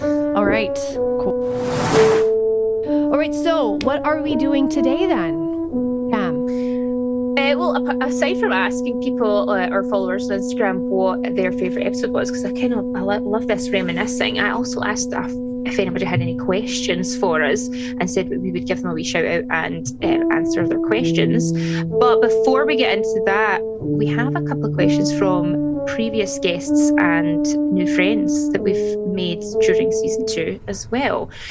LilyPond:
\new Staff \with { instrumentName = "tuba" } { \time 4/4 \tempo 4 = 63 d'8 cis'8 b4 a4 d'4 | cis'8 dis'8 e'4 b2~ | b1~ | b1~ |
b1~ | b4 e'4 e4 a4~ | a4 d4 d'4 cis'4 | d'2 gis4 a4 | }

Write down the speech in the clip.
All right, cool. All right, so what are we doing today then, Pam? Uh, well, aside from asking people, uh, our followers on Instagram, what their favorite episode was, because I kind of I love this reminiscing. I also asked if, if anybody had any questions for us, and said we would give them a wee shout out and uh, answer their questions. But before we get into that, we have a couple of questions from previous guests and new friends that we've made during season two as well.